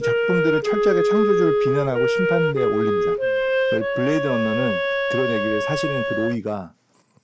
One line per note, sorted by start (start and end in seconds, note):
0.00 0.62 A#4
0.62 1.90 G#4
1.90 2.54 A#4
2.54 3.17 G#4
3.17 3.80 C5
3.80 6.35 C#5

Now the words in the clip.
작품들은 철저하게 창조주를 비난하고 심판대에 올립니다. 블레이드 런너는 드러내기를 사실은 그 로이가